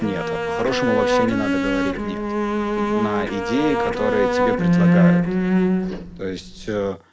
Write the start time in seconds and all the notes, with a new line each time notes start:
0.00 A#3
0.68 B3
1.29 C#4
1.96 G#3
3.28 A#3
3.94 B3
4.58 F3
5.25 F#3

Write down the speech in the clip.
«нет», а по-хорошему вообще не надо говорить «нет» на идеи, которые тебе предлагают. То есть э,